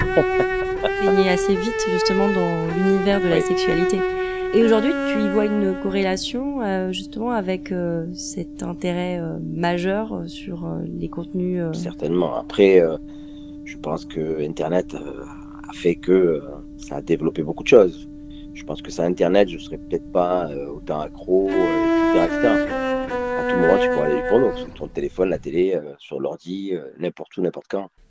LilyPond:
\new Staff \with { instrumentName = "cello" } { \time 4/4 \tempo 4 = 78 fis'4 g'4 a'4. g'8 | fis'2 cis'2 | d'1~ | d'1~ |
d'1~ | d'1~ | d'1 | e'4 d'8 c'8 b2 | }